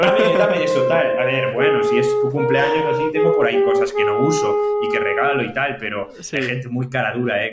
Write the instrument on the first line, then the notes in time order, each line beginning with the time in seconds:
saxophone
0.00 C5
1.54 G#4
2.35 A#4
3.11 G#4
3.49 G4
3.90 G#4